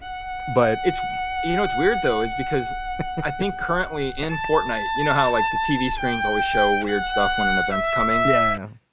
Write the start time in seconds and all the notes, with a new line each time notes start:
0.00 F#5
4.28 A5
5.97 G5
6.88 F#5
7.71 E5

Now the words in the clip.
But It's you know what's weird though is because I think currently in Fortnite, you know how like the TV screens always show weird stuff when an event's coming. yeah,